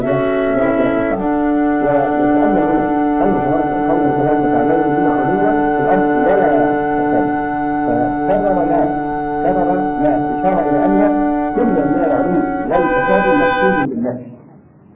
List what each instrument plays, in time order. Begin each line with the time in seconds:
0.00 bassoon C#4, clarinet F#4, oboe A4, flute E5
0.57 clarinet E4
1.16 clarinet D4, bassoon D4, flute F#5
3.49 bassoon D3
10.40 bassoon D4
11.52 bassoon C#4
12.69 bassoon B3, oboe B4, flute G5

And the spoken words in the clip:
الله تبارك وتعالى. ويتأمل هنا قوله تبارك قوله تبارك وتعالى لا يريدون علوا في الأرض ولا فسادا فكرر لا كرر لا إشارة إلى أن كل من العلو والفساد مقصود بالله